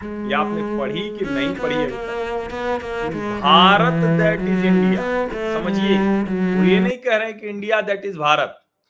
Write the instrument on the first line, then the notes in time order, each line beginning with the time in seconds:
cello
0.01 G#3
1.23 C#4
1.57 B3
1.89 A#3
2.50 B3
2.80 A#3
3.12 G#3
3.42 F#3
3.75 E3
4.38 F#3
4.97 B3
5.33 A3
5.63 G3
6.27 F#3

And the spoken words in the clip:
ये आपने पढ़ी कि नहीं पढ़ी अभी तक? In Bharat that is India. समझिए, वो ये नहीं कह रहे हैं कि इंडिया दैट इज़ भारत।